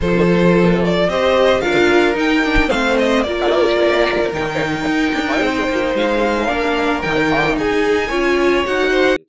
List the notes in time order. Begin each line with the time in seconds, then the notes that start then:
0.01 F3 F4 A4 C5
0.85 D5
1.07 C4 G4 C5 D#5
1.60 D4 F4 A#4 F5
2.14 D#4 G5
2.43 D4
2.69 A3 C4 C5 F5
2.97 D#5
3.23 A#3 F4 A#4 D5
4.31 D#3 D#4 G5
4.85 D#4
5.12 D4
5.40 C4 C5
5.69 A#3
5.94 G#3 F5
6.46 A#3 D4 A#4
7.01 D#3 D#4 G5
7.56 D#4 G#4 G#5
8.08 C#4 F4 C#5
8.64 D#4 F#4 F#5
8.90 C5